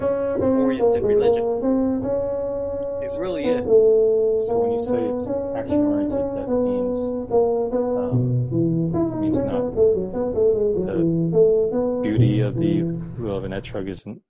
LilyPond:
\new Staff \with { instrumentName = "tuba" } { \time 4/4 \tempo 4 = 148 cis'4 c'4 ais8 gis8 ais4 | c'4 cis'2.~ | cis'8 b8 a2 ais4 | b4 cis'4 d'4 cis'4 |
b2 ais4 b4 | b,4 e4 e'8 dis'8 cis'8 b8 | a8 fis8 b8 a8 gis8 fis8 e4 | a4 b4 b,4 e4 | }